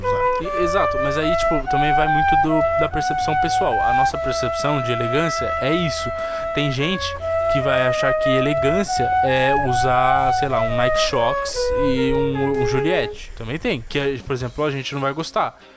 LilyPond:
\new Staff \with { instrumentName = "flute" } { \time 4/4 \tempo 4 = 146 b'4 d''2 e''4 | fis''4 g''4 e''4 fis''4~ | fis''4 g''4 e''2~ | e''1~ |
e''8 cis''4 e''4 dis''4.~ | dis''8 e''4 fis''4 gis''4 fis''8~ | fis''4. e''8 dis''4 cis''4 | b'4 ais'4 gis'2 | }